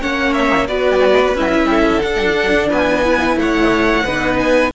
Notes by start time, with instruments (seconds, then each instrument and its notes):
0.00 cello A#3, viola C#4, violin C#5 F#5
0.33 violin E5
0.67 cello B3, viola F#4, violin B4 D5
1.34 cello C#4, viola E4, violin E5
1.70 violin A4
2.01 cello D4, viola D4, violin F#5
2.69 cello B3, violin B4 G#5
3.04 viola E4
3.36 cello A3, violin C#5 F#5
4.04 cello B3, viola D#4, violin B4
4.38 violin G#5